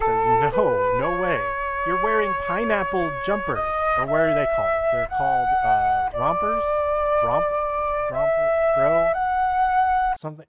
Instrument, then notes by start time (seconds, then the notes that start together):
flute
0.00 A4
0.52 B4
1.01 C#5
3.54 D#5
4.06 E5
5.08 F#5
6.12 D5
8.13 E5
9.13 F#5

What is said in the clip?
says, "No, no way. You're wearing pineapple jumpers, or what are they called? They're called uh, rompers, bromper, bromper, bro, something.